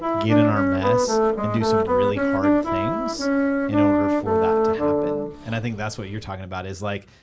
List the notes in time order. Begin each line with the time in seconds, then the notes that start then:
0.00 E4
0.28 D4
0.52 C#4
0.81 B3
1.06 A3
1.36 G#3
1.59 A3
1.85 B3
2.15 C#4
2.41 D4
2.64 E4
3.18 C#4
3.71 D4
4.24 A3
4.76 D3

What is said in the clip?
get in our mess, and do some really hard things in order for that to happen. And I think that's what you're talking about is like